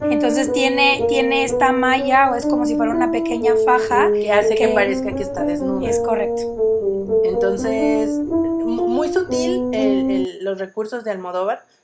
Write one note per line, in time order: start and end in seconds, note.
0.00 0.47 D4
0.47 0.96 B3
0.99 1.47 A#3
1.48 1.96 B3
1.96 2.41 C#4
2.41 2.90 D4
2.92 3.40 E4
3.40 3.89 A3
3.90 4.38 G#3
4.39 4.63 A3
4.63 4.86 B3
4.86 5.10 C4
5.11 5.36 C#4
5.37 5.59 D4
5.59 5.83 C4
5.84 6.57 A#3
6.57 6.81 A3
6.81 7.05 G3
7.08 7.32 A3
7.33 7.57 A#3
7.58 7.78 C4
7.78 8.26 D4
8.30 8.77 E4
8.77 9.26 F4
9.29 9.76 B3
9.76 10.25 C4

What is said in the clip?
Entonces tiene, tiene esta malla, o es como si fuera una pequeña faja. que hace que que- parezca que está desnuda. Es correcto. Entonces, mu- muy sutil el- el- los recursos de Almodóvar,